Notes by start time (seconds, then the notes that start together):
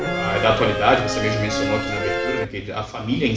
0.00 F3 G#4 C#5 F5
0.29 F#3
0.49 G#3 C5 D#5
0.98 C4 D#5
1.46 C#4 C#5 F5
1.96 F4 A4 C5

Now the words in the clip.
ah, é da atualidade, você mesmo mencionou aqui na abertura, né, que a família em